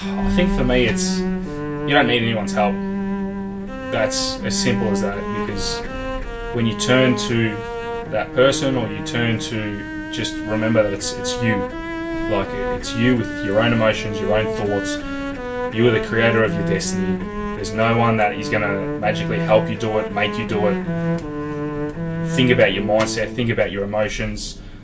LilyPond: \new Staff \with { instrumentName = "cello" } { \time 4/4 \tempo 4 = 82 g4 fis4 d4 g4~ | g4 c'4 g4 gis8 ais8 | c'8 ais8 gis4 ais4 dis4~ | dis4 dis'2 b4 |
e'4 b8 cis'8 d'4 a4 | d'8 cis'8 b8 a8 gis8 e8 fis8 gis8 | a4 d4 e4 a8 gis8 | fis8 e8 d4 e4 a,4 | }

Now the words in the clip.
I think for me, it's you don't need anyone's help. That's as simple as that because when you turn to that person or you turn to just remember that it's it's you, like it, it's you with your own emotions, your own thoughts. You are the creator of your destiny. There's no one that is going to magically help you do it, make you do it. Think about your mindset, think about your emotions,